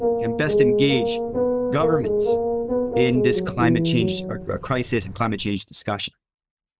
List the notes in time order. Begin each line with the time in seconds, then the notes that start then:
0.00 A#3
0.46 G#3
0.88 A#3
1.34 B3
1.80 A#3
2.02 G#3
2.25 A#3
2.68 B3
2.92 A#3
3.13 G#3
3.33 F#3
3.58 E3
3.98 F#3